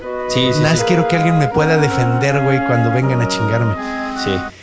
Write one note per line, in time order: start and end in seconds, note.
0.00 0.75 B3
0.00 0.75 F#4
0.00 1.50 B4
0.00 0.77 D#5
0.75 1.13 A#3
0.75 1.50 G#4
0.75 1.52 F5
1.13 1.51 G#3
1.50 1.88 A#3
1.50 3.73 C#4
1.50 2.25 A#4
1.50 2.26 F#5
1.88 2.24 C4
2.24 2.99 C#4
2.24 3.02 G#4
2.24 3.00 F5
3.00 3.77 F#3
3.00 3.75 A#4
3.00 4.50 D#5
3.73 4.50 G#3
3.73 4.48 C4
3.73 4.13 G#4
4.14 4.50 F#4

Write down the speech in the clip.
Sí, sí, nada más sí. quiero que alguien me pueda defender, güey, cuando vengan a chingarme. Sí.